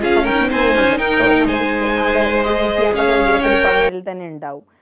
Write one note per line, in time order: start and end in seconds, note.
0.00 0.51 C#4
0.00 0.24 F4
0.00 0.22 G#4
0.00 0.25 F5
0.22 2.44 D#4
0.22 0.47 A#4
0.22 0.50 G5
0.50 0.74 C4
0.50 0.97 C5
0.50 0.97 G#5
0.74 0.99 C#4
0.97 1.44 D#4
0.97 1.46 A#4
0.97 1.46 G5
1.44 2.91 G#3
1.44 2.93 C5
1.44 2.43 G#5
2.43 3.42 G#4
2.43 2.92 D#5
2.93 3.66 C#4
2.93 3.89 C#5
2.93 3.42 F5
3.42 3.89 A#4
3.42 3.89 G5
3.67 3.89 A#3